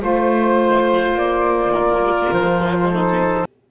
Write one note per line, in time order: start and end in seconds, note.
0.00 1.14 A3
0.00 2.88 F4
0.00 1.72 C5
0.00 1.17 C5
1.14 2.29 A#3
1.14 2.32 D5
1.72 2.87 A#4
2.31 3.45 F3
2.31 3.45 C5
2.90 3.45 D#4
2.90 3.45 A4